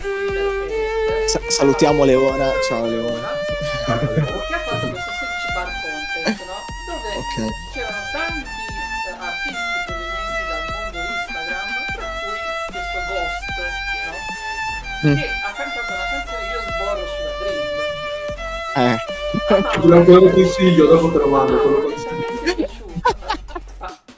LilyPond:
\new Staff \with { instrumentName = "violin" } { \time 4/4 \tempo 4 = 85 g'4 a'4 ais'4 c''4 | d''2 dis''4 f''4 | g''4 ais''2 g''4 | a''4 g''8 f''8 e''4. f''8 |
g''4 e''4 f''4 g''4 | a''4 g''4 f''4 e''4 | d''2 e''4 d''4 | c''2 a'4 ais'4 | }